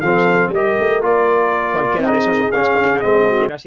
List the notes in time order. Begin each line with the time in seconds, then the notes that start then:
0.00 F3 C4 A4 F5
0.49 G3 G4 A#4 D#5
0.79 A3
1.01 A#3 F4 D5
1.98 C4
2.05 D#4 G#4 D#5
2.51 C#4 F5
3.00 G#3 C4 D#5
3.27 F#4